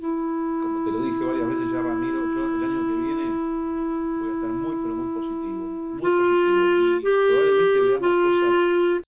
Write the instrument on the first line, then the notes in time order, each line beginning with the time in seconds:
clarinet
0.00 E4
6.01 F4
7.02 G4
8.00 F4